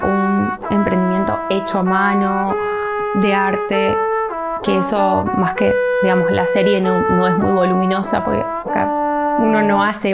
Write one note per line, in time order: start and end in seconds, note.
0.00 0.59 F#4
0.64 1.85 E4
1.85 2.47 F#4
2.49 3.72 G#4
3.72 4.29 A4
4.29 4.60 E4
4.64 4.95 C#4
4.97 5.25 D4
5.25 5.56 F#4
5.56 6.80 B4
6.83 7.41 A4
7.41 8.02 F#4
8.04 8.65 E4
8.67 9.88 D4